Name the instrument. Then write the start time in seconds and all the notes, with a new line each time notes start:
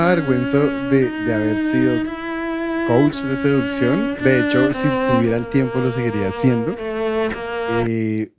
cello
0.00 C#4
1.01 D#4
2.05 E4
3.11 C#4
4.19 D4
4.73 C4
5.23 A#3
6.78 A3
7.33 A#3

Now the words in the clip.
avergüenzo de, de haber sido coach de seducción. De hecho, si tuviera el tiempo lo seguiría haciendo. Eh,